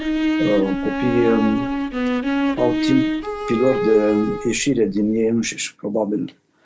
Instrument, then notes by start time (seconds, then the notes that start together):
viola
0.00 D#4
0.62 C#4
1.91 B3
2.23 C#4
2.57 D#4
3.22 G#4